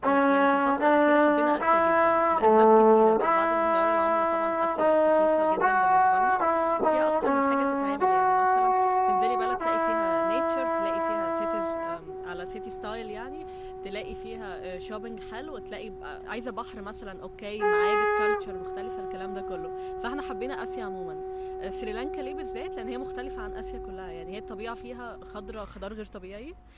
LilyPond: \new Staff \with { instrumentName = "trombone" } { \time 4/4 \tempo 4 = 75 cis'4 d'4 e'4 a4 | e'2 dis'4 fis'4 | e'8 dis'8 cis'4 fis'2 | e'2. fis'4~ |
fis'1~ | fis'2 gis'4 fis'4~ | fis'1~ | fis'1 | }